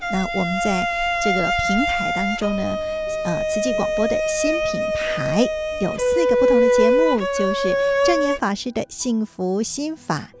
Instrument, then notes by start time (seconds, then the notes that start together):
violin
0.00 F5
2.41 D#5
5.97 B4
7.19 C#5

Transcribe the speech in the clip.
那我们在这个平台当中呢，呃，慈济广播的新品牌有四个不同的节目，就是证言法师的幸福心法。